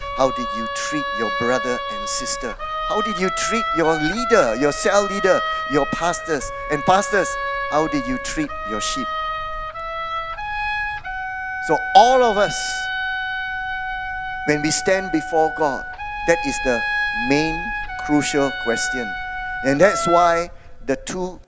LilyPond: \new Staff \with { instrumentName = "oboe" } { \time 4/4 \tempo 4 = 94 cis''1 | dis''4 e''4 fis''8 e''8 dis''4~ | dis''2 cis''2~ | cis''4~ cis''16 dis''2 e''8.~ |
e''16 gis''4 fis''2~ fis''8.~ | fis''1~ | fis''4 gis''2. | fis''2. e''4 | }